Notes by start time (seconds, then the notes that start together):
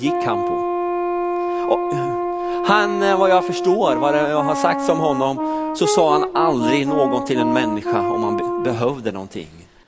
0.00 F4
3.79 D#4
4.29 C#4
5.32 D#4
5.79 G#4
6.03 F#4
6.29 F4
6.56 D#4
6.81 C#4
7.31 D#4
7.81 F4